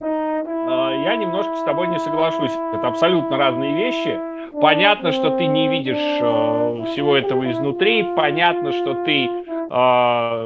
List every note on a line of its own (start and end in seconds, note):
0.01 0.45 D#4
0.45 4.51 E4
4.51 4.96 D4
4.97 5.84 C4
5.84 6.75 D4
6.78 6.97 E4
6.97 7.20 F4
7.22 7.44 G4
7.44 7.67 E4
7.67 9.46 F4
9.46 9.69 E4